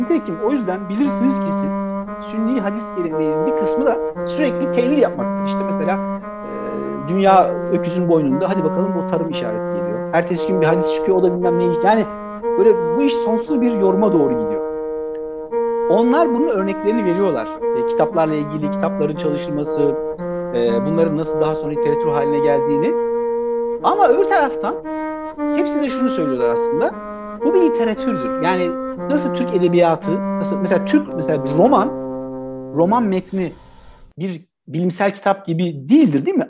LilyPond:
\new Staff \with { instrumentName = "bassoon" } { \time 4/4 \tempo 4 = 58 gis4 g4 gis4 dis4 | f4 g4 gis4 f4 | fis4 f4 dis4 ais8 gis8 | ais4 dis2 ais4 |
dis'4 ais8 gis8 g8 f8 dis8 f8 | g8 dis8 ais2 dis4 | dis'8 d'8 c'8 ais8 gis8 ais8 c'4 | f4 g4 c2 | }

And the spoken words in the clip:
Nitekim o yüzden bilirsiniz ki siz Sünni hadis geleneğinin bir kısmı da sürekli tevil yapmaktır. İşte mesela e, dünya öküzün boynunda hadi bakalım o tarım işareti geliyor. Ertesi gün bir hadis çıkıyor o da bilmem ne. Yani böyle bu iş sonsuz bir yoruma doğru gidiyor. Onlar bunun örneklerini veriyorlar. E, kitaplarla ilgili, kitapların çalışılması, e, bunların nasıl daha sonra literatür haline geldiğini. Ama öbür taraftan hepsi de şunu söylüyorlar aslında. Bu bir literatürdür. Yani nasıl Türk edebiyatı, nasıl mesela Türk mesela roman, roman metni bir bilimsel kitap gibi değildir değil mi?